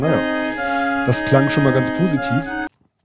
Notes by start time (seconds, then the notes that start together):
0.00 C4 D#4 G#4 D#5
0.54 C#4 F5
1.09 D#4 D#5
1.65 C4
2.15 C#4 F5
2.44 D#4 F#5